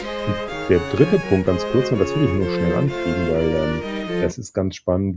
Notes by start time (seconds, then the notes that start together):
0.00 G#3 G#4 C5 D#5
0.47 D#3 C#5 F5
0.72 C#3 F#5
0.95 F3 G#5
1.21 F#3 A#4
1.46 G#3 G#4 C5 D#5
1.69 F#4
1.91 C#3 F4 G#4 C#5
2.39 F3 A4 C5
2.87 A3 C5 F5
3.32 A#3 A#4 D5
3.57 D4
3.81 G3 D#4 D#5
4.06 F3 F4 A4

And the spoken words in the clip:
Der dritte Punkt, ganz kurz, und das will ich nur schnell anfügen, weil ähm, das ist ganz spannend.